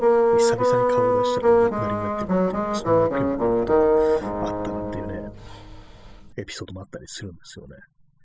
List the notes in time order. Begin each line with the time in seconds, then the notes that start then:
0.00 A#3
0.57 B3
1.42 A#3
1.70 G#3
2.28 F#3
2.52 G#3
2.84 E3
3.09 C#3
3.38 A#2
3.67 D#3
4.20 G#2